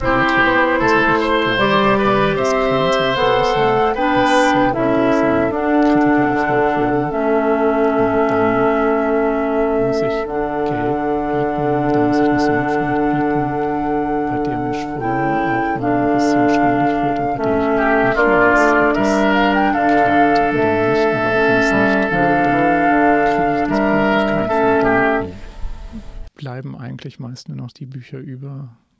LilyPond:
<<
  \new Staff \with { instrumentName = "flute" } { \time 4/4 \tempo 4 = 76 c''2 d''4 e''4 | fis''4 g''4 e''4 fis''4~ | fis''4 e''2.~ | e''4 fis''2.~ |
fis''2. g''4 | f''2 e''4 d''4 | e''8 f''16 g''16 f''4 e''2 | f''2 e''2 | }
  \new Staff \with { instrumentName = "oboe" } { \time 4/4 g'4 a'8 c''4 b'8 c''4~ | c''4 b'4 a'2~ | a'1~ | a'1~ |
a'1~ | a'2~ a'8 g'8 f'4 | ais'4 a'2.~ | a'2 ais'4 a'8 g'8 | }
  \new Staff \with { instrumentName = "clarinet" } { \time 4/4 e'2 g'2 | a'4 d'4 e'4 d'4~ | d'4 cis'2.~ | cis'4 d'2.~ |
d'2. e'4 | d'2 cis'4 d'4~ | d'2. cis'4 | d'2. cis'4 | }
  \new Staff \with { instrumentName = "bassoon" } { \time 4/4 c'8 b8 a4 g4 c'4 | b8 a8 b4 cis'4 d'4 | d4 a2.~ | a4 d2.~ |
d2. cis4 | d2 a4 ais8 a8 | g4 d4 a4. g8 | f8 e8 d4 g4 a4 | }
>>